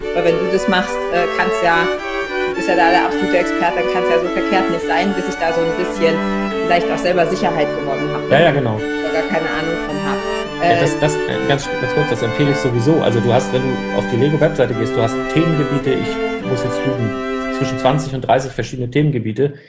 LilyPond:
<<
  \new Staff \with { instrumentName = "violin" } { \time 4/4 \tempo 4 = 106 d''2 e''4 fis''8 g''8~ | g''8 a''8 g''8 fis''8 e''8 d''4 e''8~ | e''8 fis''2 e''4. | d''2.~ d''8 fis''8~ |
fis''4. ais''4 a''4. | fis''8 g''4 fis''4 g''4.~ | g''2 e''2 | f''4 d''4 e''2 | }
  \new Staff \with { instrumentName = "violin" } { \time 4/4 a'4 b'4 cis''4 d''8 cis''8 | b'8 a'2 b'4 a'8~ | a'4. b'2 a'8~ | a'8 fis'2. a'8~ |
a'8 d''2. a'8~ | a'8 b'4 c''4 b'4.~ | b'2 g'2 | a'4 g'2. | }
  \new Staff \with { instrumentName = "viola" } { \time 4/4 fis'4. g'4 a'8 fis'8 g'8 | fis'8 e'4 d'8 e'8 fis'4 e'8~ | e'8 d'2. cis'8~ | cis'8 a2. d'8~ |
d'4. g'4 d'8 e'8 fis'8 | e'8 d'2.~ d'8~ | d'2 c'2~ | c'4 d'4 c'2 | }
  \new Staff \with { instrumentName = "cello" } { \time 4/4 d'8 cis'8 b4 a4 d'8 e'8 | d'8 cis'4 d'4 b4 cis'8~ | cis'8 d'8 cis'8 b8 a8 g4 a8~ | a8 d2. d'8 |
cis'8 ais8 a8 g8 a8 d4 d'8 | c'8 b4 a4 g4.~ | g2 c4 c'8 b8 | a4 b4 c'2 | }
>>